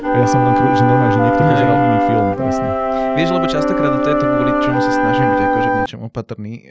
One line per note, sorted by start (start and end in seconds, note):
0.00 2.35 B3
0.00 2.35 D4
0.00 5.86 G4
0.00 1.17 G5
1.17 2.35 F5
2.35 4.70 C4
2.35 3.54 C4
2.35 3.53 E5
3.53 5.86 D4
3.53 4.71 D5
4.71 5.86 B3
4.71 5.86 G5